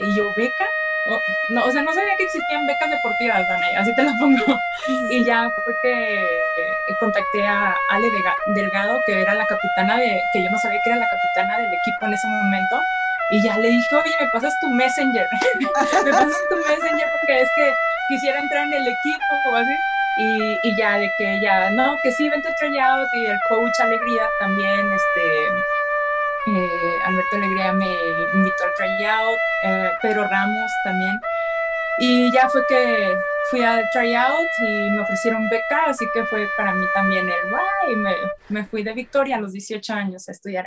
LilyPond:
\new Staff \with { instrumentName = "trumpet" } { \time 4/4 \tempo 4 = 50 dis''2 f''2 | dis''2 cis''4 dis''4 | f''2 fis''4 e''4 | fis''4 d''4 e''4 fis''4 |
g''4 e''2 fis''8 e''8 | d''2 cis''4 d''4 | e''4 fis''4 e''4 d''4 | e''2 d''2 | }